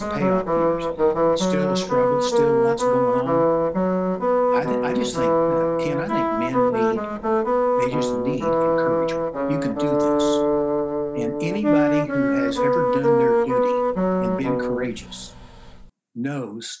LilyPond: \new Staff \with { instrumentName = "bassoon" } { \time 4/4 \tempo 4 = 129 gis8 fis8 e4 dis8 e8 fis4 | b4 ais4 b4 e4 | fis4 b4 b,4 e4~ | e4 e'4 b8 a8 gis8 a8 |
b4 b,4 e2 | cis4 d2.~ | d4 d'4 cis'4 b4 | ais4 b4 fis4 b,4 | }